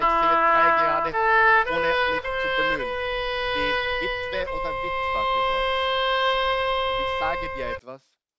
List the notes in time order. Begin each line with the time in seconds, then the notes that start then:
0.00 E4
1.12 A4
1.65 B4
2.23 C5
2.78 B4
4.45 C5